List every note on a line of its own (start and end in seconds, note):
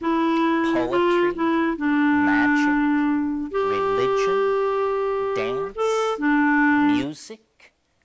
0.01 0.89 E4
0.89 1.33 F4
1.35 1.77 E4
1.77 3.51 D4
3.51 5.71 G4
5.75 6.18 A4
6.18 7.04 D4